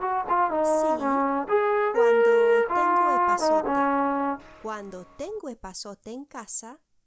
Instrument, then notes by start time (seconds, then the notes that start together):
trombone
0.00 F#4
0.29 F4
0.50 D#4
0.99 C#4
1.48 G#4
1.94 A#4
2.69 F4
3.39 D#4
3.66 C#4